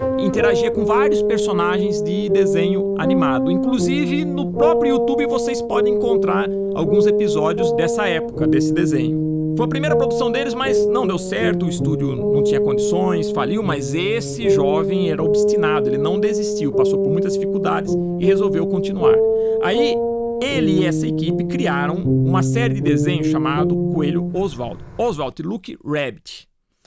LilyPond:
\new Staff \with { instrumentName = "tuba" } { \time 4/4 \tempo 4 = 79 c'8 ais8 gis2 g4 | c'4 f4 ais4. gis8 | g4 gis4 ais4 dis4~ | dis4 ais4 gis8 fis8 f8 cis8 |
gis2 cis4 g4 | gis2 g4. f8 | g4 a4 ais4 dis4 | f4 c4 d8 dis8 f4 | }